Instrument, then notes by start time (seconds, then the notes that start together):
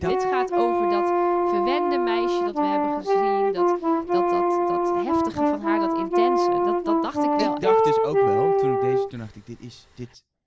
saxophone
0.00 F#4
0.47 F4
2.51 D4
3.04 G4
3.52 F4
3.79 E4
4.04 F4
5.05 E4
5.33 D4
5.60 E4
6.08 F4
6.82 E4
7.11 D4
7.62 A4
8.09 G4